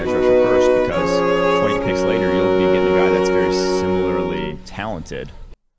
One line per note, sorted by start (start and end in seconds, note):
0.00 0.93 B2
0.00 0.90 D#4
0.00 0.90 F#4
0.00 0.91 B4
0.90 1.83 F3
0.90 4.49 C#4
0.90 1.84 G#4
0.90 1.80 C#5
1.82 4.54 F#3
1.82 4.53 F#4
1.82 4.50 A#4